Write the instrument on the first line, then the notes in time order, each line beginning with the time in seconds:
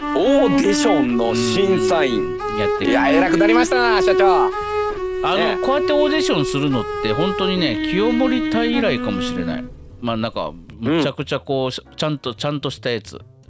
viola
0.00 D4
0.23 C#4
0.63 D4
1.10 F#4
2.39 G#4
2.82 C#4
3.25 E4
3.66 F#4
4.51 G#4
4.97 F#4
6.70 G#4
7.56 D#4
8.73 C#4
8.82 B3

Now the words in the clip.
オーディションの審査員。うんやっていや偉くなりましたな社長。あの、ね。こうやってオーディションするのって本当にね清盛隊以来かもしれない。まあなんかむちゃくちゃこう、ちゃんとちゃんとしたやつ。